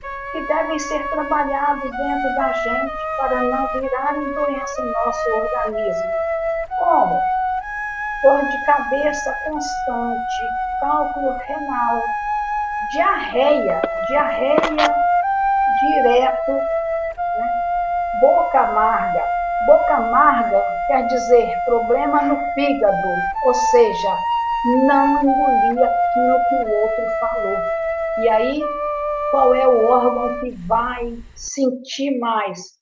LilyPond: \new Staff \with { instrumentName = "flute" } { \time 4/4 \tempo 4 = 63 cis''2 fis''8 e''8 dis''4 | cis''4 dis''4 e''4 fis''4 | gis''2 fis''2 | gis''2 e''4. f''8 |
g''4 e''4 f''2~ | f''1 | g''8 a''8 ais''4 a''8 g''8 f''4 | e''2 d''2 | }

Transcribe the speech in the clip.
que devem ser trabalhados dentro da gente para não virarem doença em nosso organismo. Como? Dor de cabeça constante, cálculo renal, diarreia, diarreia direto, né? boca amarga. Boca amarga quer dizer problema no fígado, ou seja, não engolir aquilo que o outro falou. E aí, qual é o órgão que vai sentir mais?